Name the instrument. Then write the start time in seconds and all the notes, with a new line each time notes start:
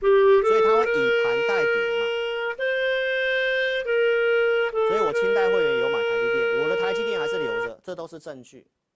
clarinet
0.02 G4
0.42 A4
0.84 A#4
2.58 C5
3.85 A#4
4.72 A4
5.12 A#4